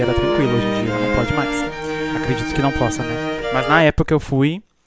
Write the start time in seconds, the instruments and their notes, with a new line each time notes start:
0.00 cello A#3, viola F4, violin A#4 D5
0.21 cello G#3
0.42 cello G3, viola D#4, violin D#5
0.84 cello G#3, violin C5 F5
1.24 cello A#3, viola D4, violin A#4
1.66 cello D#3, viola D#4, violin G5
2.56 cello D#4
2.95 cello D#3, viola A#4, violin D#5
3.40 cello A#3, violin D5 F5
3.60 viola G#4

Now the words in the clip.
era tranquilo. Hoje em dia já não pode mais. Acredito que não possa, né? Mas na época eu fui,